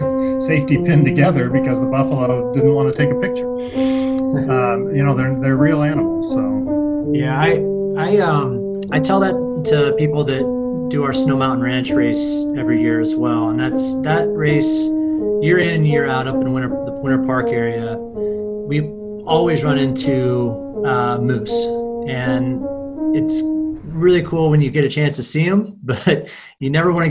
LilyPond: \new Staff \with { instrumentName = "tuba" } { \time 4/4 \tempo 4 = 81 c'4 f4 c'4 b8 a8 | b4 c'4 g4 c'8 d'8 | e'8 c'8 d'8 d8 g2 | c'8 b8 a4 b4 c'4 |
d'4 dis'4. c'8 gis8 dis'8~ | dis'8 gis4 ais8 c'8 cis'8 c'8 ais8~ | ais8 gis4. ais8 c'8 cis'4 | gis4 ais4 c'8 cis'8 dis'4 | }